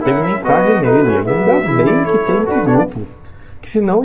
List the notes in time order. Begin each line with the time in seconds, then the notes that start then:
0.00 C#4 E4 A#4 F#5
0.23 E5
0.41 B3 F#4 B4 D#5
0.83 A3 D#4 F#4 B4
1.07 C#4
1.22 G#3 B3 E4 E5
1.45 F#3 F#4
1.63 E3 E4 G#4
1.86 D5
2.04 A3 A4 C#5
2.27 B3
2.45 D4 F#4 B4
2.66 B3 D4 C#5
2.78 D5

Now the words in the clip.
teve mensagem nele. Ainda bem que tem esse grupo. Que senão